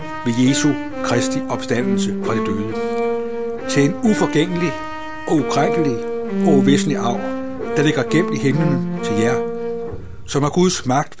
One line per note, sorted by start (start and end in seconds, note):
0.00 0.45 D#4
0.46 0.91 D4
0.91 1.78 C4
1.78 2.23 G3
2.26 2.70 A3
2.70 3.59 A#3
3.60 4.05 C4
4.07 4.47 D4
4.47 5.37 D#4
5.38 6.28 A#3
6.28 7.16 G3
7.16 7.60 C4
7.64 8.08 A#3
8.08 8.52 A3
8.53 8.97 F3
8.97 9.87 A#3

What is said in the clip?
ved Jesu Kristi opstandelse fra det døde, til en uforgængelig og ukrænkelig og uvæsentlig arv, der ligger gemt i himlen til jer, som af Guds magt